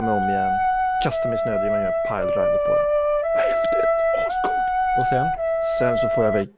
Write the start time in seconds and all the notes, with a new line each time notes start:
0.00 F#5
1.09 E5
2.17 D5
3.22 E5
4.29 F#5
5.36 E5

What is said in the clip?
mig om igen, kastar mig i snödrivan och gör en piledriver på den. Häftigt! Ascoolt! Och sen? Sen så får jag väl